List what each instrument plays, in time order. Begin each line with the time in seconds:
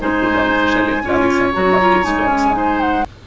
0.00 bassoon G#3, clarinet D#4, oboe C5, flute G#5
1.02 bassoon C#4, clarinet F4, oboe C#5
1.52 bassoon F#3, clarinet F#4, flute A#5
1.79 clarinet F4
2.03 bassoon G#3, clarinet D#4, flute G#5
2.27 clarinet C#4
2.52 clarinet D#4, oboe C5
2.80 flute F#5